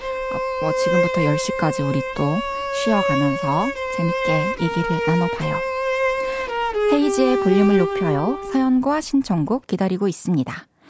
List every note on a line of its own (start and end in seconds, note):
0.00 2.15 C5
2.15 3.75 C#5
3.75 4.56 C5
4.57 5.38 A#4
5.40 6.47 C5
6.47 6.73 A#4
6.73 7.00 G#4
7.00 8.63 G4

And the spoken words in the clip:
아, 뭐 지금부터 10시까지 우리 또 쉬어가면서 재밌게 얘기를 나눠봐요. 헤이지의 볼륨을 높여요. 사연과 신청곡 기다리고 있습니다.